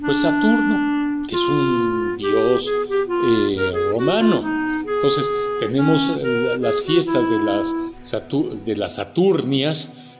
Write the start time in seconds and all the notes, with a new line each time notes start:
0.00 D4
1.30 F4
2.20 G4
2.63 G#4
2.88 G4
3.06 F4
3.55 A#4
3.72 G#4
3.96 F#4
4.18 F4
4.40 D#4
4.84 G#4
5.73 C#4
6.20 A#4
6.60 G#4
6.84 F#4
7.04 E4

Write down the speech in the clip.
Pues Saturno, que es un dios eh, romano. Entonces tenemos la- las fiestas de las, de las Saturnias